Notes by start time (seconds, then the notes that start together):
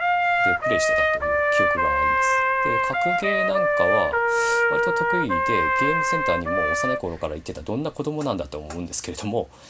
0.00 F5
0.61 D#5
1.21 D5
1.77 C5
2.92 F5
3.23 D#5
3.53 D5
4.12 A#4
5.28 C5
6.44 D5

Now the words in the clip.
でプレイしてたという記憶がありますで格ゲーなんかは割と得意でゲームセンターにも幼い頃から行ってたどんな子供なんだと思うんですけれども